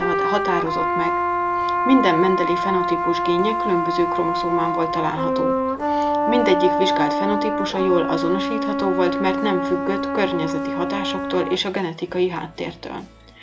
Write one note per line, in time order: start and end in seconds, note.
0.00 0.65 G4
0.65 5.15 F4
5.15 5.78 C4
5.78 7.72 D4
7.76 11.59 C#4